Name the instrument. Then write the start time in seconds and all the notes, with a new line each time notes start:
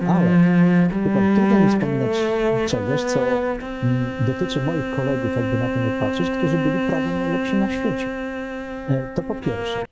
cello
0.00 F3
0.91 G3
1.82 A3
2.70 B3
3.60 C4
9.43 A#3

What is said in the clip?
Ale wie pan, trudno nie wspominać czegoś, co mm, dotyczy moich kolegów, jakby na to nie patrzeć, którzy byli prawie najlepsi na świecie. E, To po pierwsze.